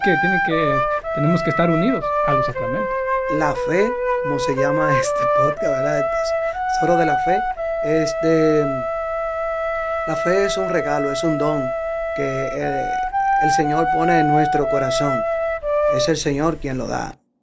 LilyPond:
\new Staff \with { instrumentName = "flute" } { \time 4/4 \tempo 4 = 119 g''4 d''4 e''2 | d''4 c''2 b'4~ | b'4 c''4 d''4 e''4~ | e''4 fis''2 e''4~ |
e''1~ | e''1~ | e''4 fis''4 g''4 fis''4~ | fis''4 e''2 d''4 | }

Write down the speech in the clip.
que, tienen que tenemos que estar unidos a los sacramentos. La fe, como se llama este podcast, ¿verdad? Solo de la fe, este, la fe es un regalo, es un don que el, el Señor pone en nuestro corazón. Es el Señor quien lo da.